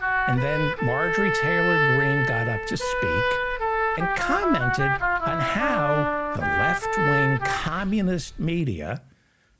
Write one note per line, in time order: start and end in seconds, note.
0.00 0.36 F#4
0.36 0.76 B4
0.77 2.77 A4
2.79 3.59 B4
3.59 3.99 A4
3.99 4.18 G4
4.18 4.38 F4
4.40 4.59 E4
4.59 4.78 F#4
4.78 4.98 G4
5.00 5.19 F4
5.19 5.57 E4
5.57 6.37 D4
6.40 6.80 G4
6.81 7.40 A4
7.40 7.60 G4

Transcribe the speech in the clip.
And then Marjorie Taylor Greene got up to speak and commented on how the left wing communist media,